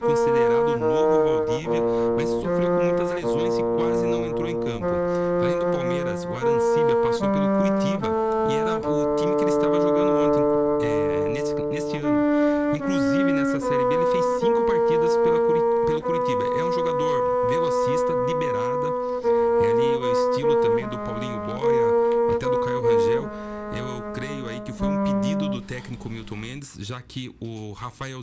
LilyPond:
\new Staff \with { instrumentName = "bassoon" } { \time 4/4 \tempo 4 = 75 ais4 dis4 ais,4 f4 | ais,2 f2 | ais4 g4 a4 d4~ | d2. d'4 |
cis'4 b4 ais2 | b1 | ais4 b8 ais8 gis4 ais4 | b8 ais8 gis2 g4 | }